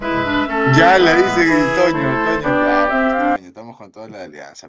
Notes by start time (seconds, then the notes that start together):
0.00 G#3 E4 B4 E5
0.25 D4
0.46 A3 C#4 A4
0.97 G#3 B3 B4
1.44 E3 E4 G#4
1.92 A3 A4 C5
2.40 B3 D4 G4 D5
2.89 C4 E5
3.13 D4 F5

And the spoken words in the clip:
Ya la dice Toño, Toño, claro, pues Toño, estamos con toda la alianza.